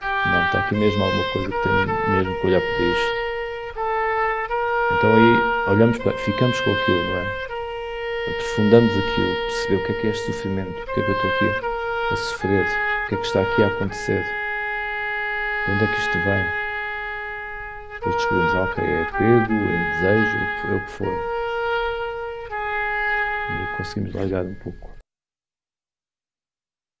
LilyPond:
\new Staff \with { instrumentName = "oboe" } { \time 4/4 \tempo 4 = 80 g'4 c''4 ais'8 a'8 ais'4~ | ais'4 a'4 ais'2 | c''2 ais'2~ | ais'2~ ais'8 c''4 ais'8~ |
ais'8 gis'4 ais'4 gis'4.~ | gis'1 | ais'4 gis'8 g'8 gis'2 | ais'2 gis'2 | }